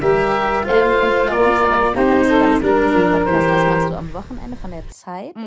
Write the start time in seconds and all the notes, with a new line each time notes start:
0.00 G3 G4 A#4 E5
0.62 A3 F4 C5 F5
1.30 A#3 A#4 D5
1.92 C4 D#4 G4 C5
2.28 A4
2.62 G3 D4 A#4
2.93 F3
3.25 E3 G4 C5